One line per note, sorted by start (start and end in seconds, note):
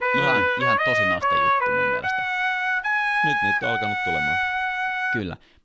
0.00 0.60 B4
0.60 0.78 C#5
0.78 1.18 D#5
1.21 1.60 C#5
1.60 2.00 B4
2.02 2.83 F#5
2.83 3.61 G#5
3.61 5.20 F#5